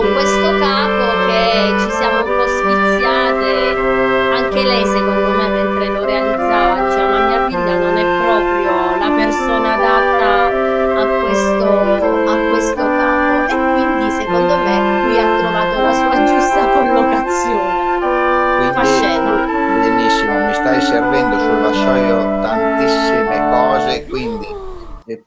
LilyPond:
<<
  \new Staff \with { instrumentName = "flute" } { \time 4/4 \tempo 4 = 80 d''1 | e''2 d''2 | e''8 f''8 g''4 a''2~ | a''4 g''8 f''8 e''4 d''4 |
c''4 g''2 a''4~ | a''4 g''2 a''4 | g''2 a''4 fis''4~ | fis''4 e''2 fis''4 | }
  \new Staff \with { instrumentName = "oboe" } { \time 4/4 b'4 c''4 b'8 c''8 d''4~ | d''8 c''16 b'16 c''4 b'2 | c''8 d''8 e''4 c''2 | d''2~ d''8 c''4 b'8 |
c''4 d''4 c''2~ | c''1 | d''4 c''8 ais'8 a'2 | b'2 a'2 | }
  \new Staff \with { instrumentName = "clarinet" } { \time 4/4 g'4 a'2 g'4~ | g'1~ | g'8 f'8 g'4 f'2~ | f'4 g'2~ g'8. f'16 |
e'4 d'4 e'4 f'4~ | f'4 e'8 f'8 g'8 e'8 f'4~ | f'4 e'2 d'4~ | d'2 cis'4 a4 | }
  \new Staff \with { instrumentName = "bassoon" } { \time 4/4 g4. fis8 g8 a8 b8 g8 | c'4 c4 g2 | c'2 f4 f'8 e'8 | d'8 c'8 b4 c'4 g4 |
a4 b4 c'4 f8 g8 | a8 f8 c'8 d'8 e'8 c'8 f'4 | b4 c'4 cis'4 d'8 cis'8 | b8 a8 g4 a4 d4 | }
>>